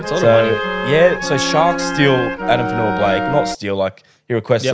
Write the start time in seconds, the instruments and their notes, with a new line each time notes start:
0.00 bassoon G#3, clarinet G#4, oboe C5, flute G#5
0.62 bassoon F#3
1.19 bassoon F3, clarinet C#4, oboe C#5
1.78 oboe C5
2.37 bassoon F#3, clarinet D#4, oboe A#4, flute F#5
2.98 flute F5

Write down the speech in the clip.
It's a lot So of money. yeah, so Sharks steal Addin Fonua-Blake, not steal, like he requests Yep.